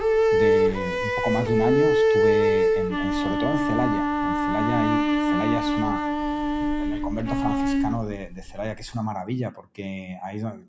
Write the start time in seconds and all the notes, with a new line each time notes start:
0.00 A4
0.74 B4
1.46 A4
2.89 D4
7.24 C#4